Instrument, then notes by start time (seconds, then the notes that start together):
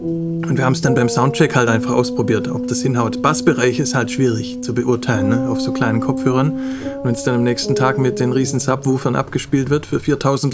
tuba
0.00 E3
0.84 A#3
1.65 B3
5.12 C4
6.81 C#4
7.62 G#3
8.41 C#3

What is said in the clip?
Und wir haben es dann beim Soundcheck halt einfach ausprobiert, ob das hinhaut. Bassbereich ist halt schwierig zu beurteilen, ne? auf so kleinen Kopfhörern. Und wenn es dann am nächsten Tag mit den riesen Subwoofern abgespielt wird für 4000